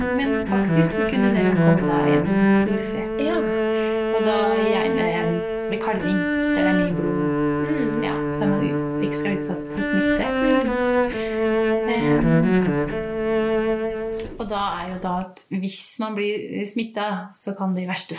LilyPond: \new Staff \with { instrumentName = "cello" } { \time 4/4 \tempo 4 = 135 b8 a8 g8 e8 a8 g8 fis8 e8 | d4 g4 a2~ | a1~ | a4. d'2 d8~ |
d1~ | d2 d'4 c'4 | b4 a2 d8 e8 | fis8 d8 a2. | }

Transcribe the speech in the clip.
Men faktisk så kunne det jo komme da gjennom storfe. Ja. Og da gjerne ved kalving, der det er mye blod. Mm. Ja, så er man ut, ekstra utsatt for smitte. Mm. Ehm, og da er jo da at hvis man blir smitta, så kan det i verste